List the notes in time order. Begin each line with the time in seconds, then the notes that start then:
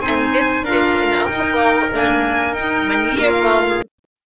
0.00 C4 D#4 C5 G#5
0.62 D4 F4 A#4 F5
1.25 D#4 G5
1.92 A#3 D4 G#5
2.53 D#4 G5
3.18 A#3 F4 F5
3.69 G#4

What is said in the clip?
En dit is in elk geval een manier van